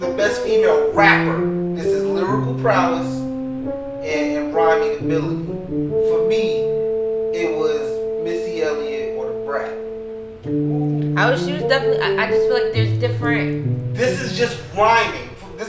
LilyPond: \new Staff \with { instrumentName = "tuba" } { \time 4/4 \tempo 4 = 132 c'8 b8 a4 e4 f4 | g4 c4 c'2 | cis'4 d'4 a4 d8 e8 | fis8 d8 a2.~ |
a1~ | a2. d4~ | d4 f8 ais8 a8 g8 a4 | a,4 d4 b,4 fis4 | }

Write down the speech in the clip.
the best female rapper, this is lyrical prowess and, and rhyming ability. For me, it was Missy Elliott or Da Brat. I was. She was definitely. I, I just feel like there's different. This is just rhyming. This